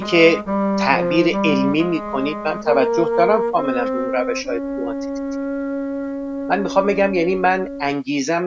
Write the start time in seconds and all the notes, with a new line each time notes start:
0.00 G#3
0.45 G3
0.90 F3
1.31 G3
1.78 G#3
2.64 A#3
3.55 C4
4.43 C#4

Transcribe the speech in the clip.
که تعبیر علمی می‌کنید من توجه دارم کاملا به اون روش های من می‌خوام بگم یعنی من انگیزم